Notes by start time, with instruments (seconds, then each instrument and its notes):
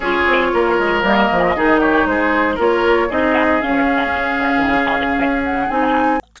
0.00 bassoon C#4, clarinet F4, oboe G#4, flute C#5
0.27 bassoon C4
0.53 bassoon A#3, oboe A#4
0.78 bassoon G#3
1.03 bassoon G3, clarinet A#3, flute D#5
1.31 bassoon F3
1.56 bassoon D#3, clarinet D#4, oboe G#4
1.80 oboe G4, flute C#5
2.05 bassoon G#3, oboe G#4, flute C5
2.55 bassoon A#3, clarinet F4, oboe A#4, flute C#5
3.09 bassoon C4, clarinet D#4, oboe G#4, flute D#5
3.61 bassoon C#4, clarinet C#4, flute F5
4.66 bassoon C#3
5.16 bassoon C#4
5.44 flute F#5
5.69 bassoon C4, clarinet D#4, flute G#5